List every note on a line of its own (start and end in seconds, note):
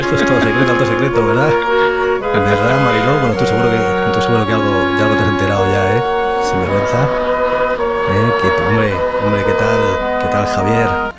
0.00 0.53 C#4
0.00 1.65 F4
0.00 1.11 G#4
0.00 2.22 C#5
0.53 1.08 C4
1.12 2.19 A#3
1.12 2.21 A#4
1.66 2.20 F#4
2.19 3.30 G#3
2.19 3.31 G#4
2.19 3.31 B4
2.19 3.33 F5
3.31 4.42 F#3
3.31 4.43 A#4
3.31 7.20 C#5
3.31 4.45 F#5
4.43 5.54 C#4
4.43 5.54 F4
4.43 5.54 G#5
5.54 6.66 A#3
5.54 9.97 F#4
5.54 6.65 F#5
6.66 7.76 B3
6.66 7.77 D#5
7.23 7.78 B4
7.76 8.87 A#3
7.76 8.89 C#5
8.89 9.42 B3
8.89 10.56 B4
8.89 11.11 D#5
9.42 9.98 A#3
9.97 11.10 G#3
9.97 11.08 B3
10.58 11.11 A#4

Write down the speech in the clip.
Esto es todo secreto, alto secreto, ¿verdad? ¿Verdad, Mariló? Bueno, tú seguro que tú seguro que algo de algo te has enterado ya, ¿eh? Sin vergüenza. ¿Eh? Que, hombre, hombre, ¿qué tal? ¿Qué tal, Javier?